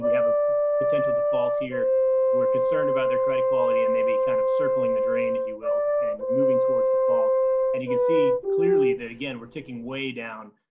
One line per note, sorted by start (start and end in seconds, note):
0.00 1.68 D5
1.70 5.62 C5
5.62 6.18 D5
6.19 7.86 C5
7.86 8.42 B4
8.43 8.99 G4